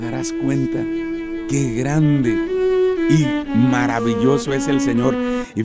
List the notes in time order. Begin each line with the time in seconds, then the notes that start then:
0.00 E4
1.99 D4
2.24 E4
2.47 F#4
2.97 E4
3.20 D4
3.45 C#4
3.95 A#3
4.46 C#4
4.96 B3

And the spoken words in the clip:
darás cuenta qué grande y maravilloso es el Señor. Y